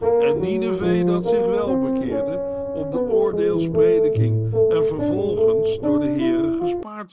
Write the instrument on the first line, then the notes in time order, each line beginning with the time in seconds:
tuba
0.01 A#3
0.39 F#3
0.81 F3
1.25 A#3
1.66 C4
2.10 C#4
2.92 B3
3.08 A3
3.31 G#3
3.52 E3
3.73 A3
4.14 A2
4.52 A3
4.98 D4
5.16 G#3
5.36 A3
5.82 D4
6.19 E4
6.60 F4